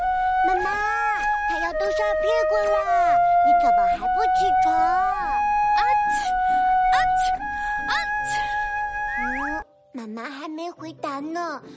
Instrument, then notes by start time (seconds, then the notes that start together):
flute
0.00 F#5
0.56 G#5
1.70 D#5
2.84 F5
3.99 F#5
5.11 G#5
6.23 F#5
7.38 G#5